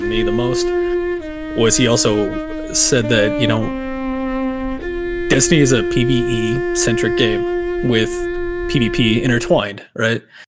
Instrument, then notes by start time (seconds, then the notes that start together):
viola
0.00 F4
1.20 D#4
3.01 D4
3.59 C4
4.81 F4